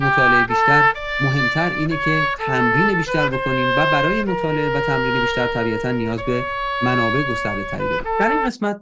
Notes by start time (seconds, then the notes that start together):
0.00 G4
0.48 A4
0.94 D5
1.90 C#5
2.38 A4
3.07 B4
3.31 C5
4.26 A#4
6.16 C#5
7.78 B4
8.04 A4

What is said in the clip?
مطالعه بیشتر مهمتر اینه که تمرین بیشتر بکنیم و برای مطالعه و تمرین بیشتر طبیعتا نیاز به منابع گسترده تری داریم. در این قسمت